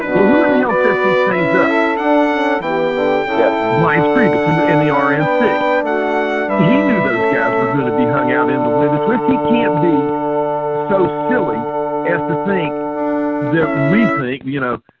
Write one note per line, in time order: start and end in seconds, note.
0.00 0.68 B2
0.00 0.66 D4
0.00 0.68 F#4
0.00 0.65 B4
0.66 1.32 B3
0.66 1.30 F#4
0.66 1.66 B4
0.66 1.31 D5
1.31 1.97 C#4
1.31 1.97 E4
1.31 1.96 E5
1.66 2.63 A4
1.96 2.29 D4
1.96 2.59 D4
1.96 2.61 F#5
2.29 2.61 C#4
2.59 2.92 E3
2.59 3.24 B3
2.59 3.26 G4
2.59 3.88 G5
2.96 3.25 D3
3.24 3.57 C#3
3.24 3.89 E4
3.24 5.19 A4
3.58 3.91 A2
3.88 4.55 D3
3.88 7.12 D4
3.88 5.17 F#5
4.55 4.87 D4
4.87 5.19 C#4
5.19 5.82 B3
5.19 5.84 B4
5.19 5.83 G5
5.82 6.47 A3
5.82 6.47 F#4
5.82 6.49 F#5
6.47 7.12 G3
6.47 7.11 B4
6.47 7.77 E5
7.12 7.76 A3
7.12 7.76 C#4
7.12 14.22 A4
7.76 12.92 D3
7.76 13.58 D4
7.76 13.58 F#5
12.94 13.57 D4
13.57 14.21 C#4
13.57 14.22 E4
13.57 14.22 E5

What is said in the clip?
Well, who in the hell sets these things up? Yeah, Reince Priebus in the, in the RNC. He knew those guys were going to be hung out in the wind window twist. He can't be so silly as to think that we think, you know,